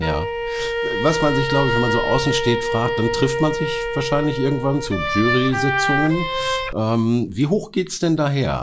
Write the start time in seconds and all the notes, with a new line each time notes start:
0.01 A#4
4.90 D5
5.51 G4
6.09 C5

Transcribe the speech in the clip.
Ja. Was man sich, glaube ich, wenn man so außen steht, fragt, dann trifft man sich wahrscheinlich irgendwann zu Jury-Sitzungen. Ähm, wie hoch geht's denn daher?